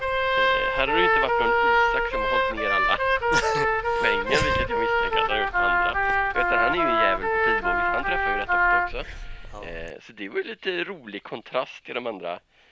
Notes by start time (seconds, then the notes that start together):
0.00 C5
0.86 A4
1.27 A#4
2.11 C5
2.56 D5
2.98 C5
3.21 A#4
3.41 A4
3.83 A#4
4.24 C5
4.68 A#4
5.10 A4
5.29 G4
5.52 F4
5.93 G4
6.34 F4
6.75 E4
7.21 A4
7.62 F4
8.02 G4
8.47 F4